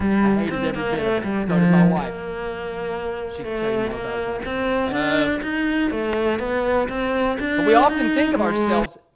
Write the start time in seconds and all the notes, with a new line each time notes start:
0.00 G3
0.50 C4
0.74 A#3
0.97 A3
1.23 G3
1.47 F3
1.99 A#3
3.44 A3
3.91 A#3
4.45 C4
4.91 D4
5.42 D#4
5.90 A3
6.39 B3
6.88 C4
7.39 D4
7.88 D#4
8.35 G#3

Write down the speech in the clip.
I hated every bit of it. So did my wife. She could tell you more about it than I can. Uh, but we often think of ourselves